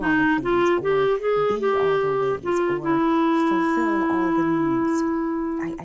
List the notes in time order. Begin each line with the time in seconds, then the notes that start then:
0.00 D#4
0.42 F4
0.81 G4
1.19 G#4
1.59 G4
2.42 F4
2.81 E4